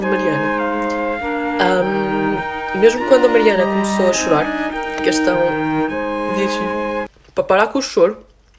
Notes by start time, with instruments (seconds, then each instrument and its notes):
0.00 cello G#3, clarinet D#4, saxophone C5, trumpet G#5
0.58 trumpet F5
1.19 cello A#3, clarinet D4, saxophone A#4
1.79 cello D#3, clarinet D#4, trumpet G5
2.38 cello D#4
2.97 cello D4, clarinet F4, trumpet A#5
3.53 cello G3, clarinet G4, saxophone D#5
4.12 cello C4, clarinet D#4, trumpet G#5
4.42 cello D4
4.71 cello D#4, saxophone A#4, trumpet G5
5.33 cello D#3
5.88 cello G#3, saxophone C5, trumpet G#5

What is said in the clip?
de Mariana. Um, mesmo quando a Mariana começou a chorar, Gastão disse para parar com o choro,